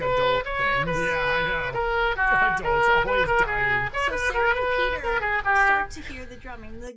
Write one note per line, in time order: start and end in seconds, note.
0.00 0.43 B4
0.45 0.86 C#5
0.86 1.73 B4
1.74 2.16 A#4
2.16 2.59 F#4
2.64 3.06 A#4
3.06 3.27 B4
3.27 3.46 A#4
3.46 3.90 G#4
3.93 4.10 C#5
4.10 4.32 B4
4.33 4.55 A#4
4.55 4.98 B4
5.03 5.20 A#4
5.20 5.42 G#4
5.44 5.88 G4